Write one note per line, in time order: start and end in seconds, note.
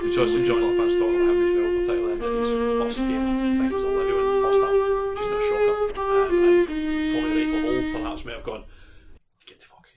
0.00 2.20 F4
2.20 2.94 A#3
2.96 3.70 C4
3.70 5.15 G4
5.15 5.89 G#4
5.96 6.29 G4
6.29 6.66 F4
6.68 8.16 D#4